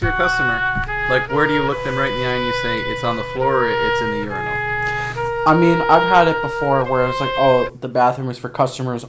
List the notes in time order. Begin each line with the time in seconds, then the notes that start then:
0.02 F#4
0.86 G#4
1.28 A#4
1.71 B4
3.39 A#4
4.29 G#4
5.15 A#4
6.84 C5